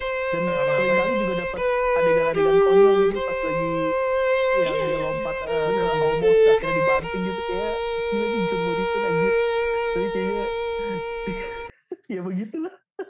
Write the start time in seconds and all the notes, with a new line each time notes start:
0.00 C5
1.57 B4
2.34 G4
3.14 C5
5.46 A#4
6.22 A4
6.62 C5
7.02 A#4